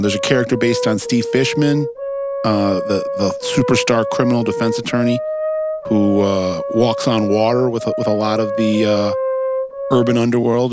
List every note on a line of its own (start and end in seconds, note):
0.00 0.48 C#5
0.50 0.98 B4
1.01 1.95 A#4
1.95 3.40 C#5
3.40 3.88 B4
3.88 4.35 C#5
4.35 4.83 A#4
4.87 5.82 D#5
5.82 7.76 C#5
7.77 8.24 D#5
8.24 8.72 C#5
8.72 9.69 C5
9.70 10.18 C#5